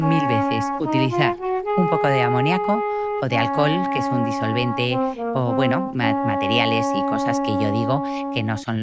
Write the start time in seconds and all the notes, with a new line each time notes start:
0.00 C#4
0.83 D#4
1.07 F4
1.37 F#4
1.62 G#4
3.26 C#4
4.88 C4
5.14 A#3
5.42 C4
5.95 C#4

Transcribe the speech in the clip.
mil veces utilizar un poco de amoníaco o de alcohol, que es un disolvente, o bueno, materiales y cosas que yo digo que no son